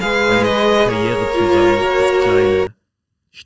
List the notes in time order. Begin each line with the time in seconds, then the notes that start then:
0.00 G#3 G#4 B4 F5
0.43 D#5
0.87 A#3 A#4 C#5
1.34 F4
1.76 F#4